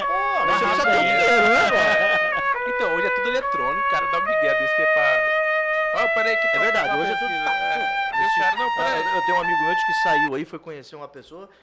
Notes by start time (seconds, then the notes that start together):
0.00 C#5
0.83 F5
1.69 D#5
2.32 C#5
2.54 B4
3.41 C#5
4.26 D#5
5.96 E5
6.83 G5
8.12 A5
8.56 A#5
9.42 A5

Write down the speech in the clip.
É. Pô, Mas você precisa ter o dinheiro. né, cara? Então, hoje é tudo eletrônico, o cara dá um migué desse que é pra... Ó, peraí que eu É verdade, hoje é pesquisa. pá, É, tudo. e o cara, não, Ah, peraí. Eu tenho um amigo meu que saiu aí, foi conhecer uma pessoa.